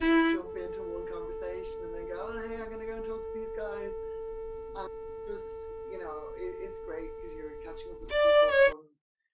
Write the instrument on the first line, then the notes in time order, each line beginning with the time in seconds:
violin
0.00 E4
0.42 A4
8.10 D5
8.50 C#5